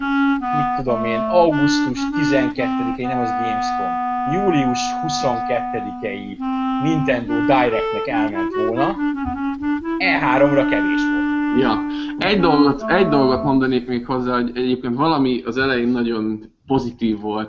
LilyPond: \new Staff \with { instrumentName = "clarinet" } { \time 4/4 \tempo 4 = 141 cis'4 b4 a4. d'8~ | d'8 cis'8 d'4 c'4 b4~ | b1~ | b2. c'4~ |
c'4 d'4 a'4 d'8 e'8 | fis'8 e'8 d'8 cis'16 b16 cis'8 d'8 e'8 cis'8 | d'1~ | d'4 cis'4 a2 | }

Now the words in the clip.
mit tudom én, augusztus 12-i, nem az Gamescom, július 22-i Nintendo Directnek elment volna, E3-ra kevés volt. Ja. Egy dolgot, egy dolgot mondanék még hozzá, hogy egyébként valami az elején nagyon pozitív volt.